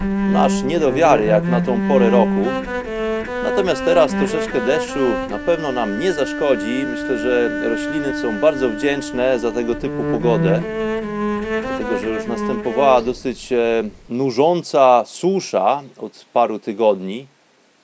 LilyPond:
\new Staff \with { instrumentName = "cello" } { \time 4/4 \tempo 4 = 147 g2 c8 d8 e8 f8 | g2 c'8 b8 a4 | b4 c'4 g8 a8 b4 | c'4 d'2.~ |
d'1~ | d'1 | d4 e4 a4 gis4 | a8 c'8 b8 a8 gis4 a4 | }